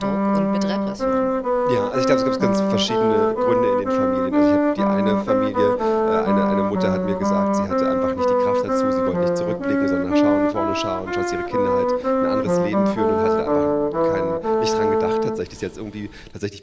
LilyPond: \new Staff \with { instrumentName = "bassoon" } { \time 4/4 \tempo 4 = 125 g2 c'4 b4 | c'4 g4 a4 b4 | c'4 d'4 g4 c'8 b8 | a4 g4 fis4 g4 |
c'4 b4 c'4 f4 | cis'4 d'4 e'4 f'4 | b4 c'4 f8 g8 a4 | d4 e4 a2 | }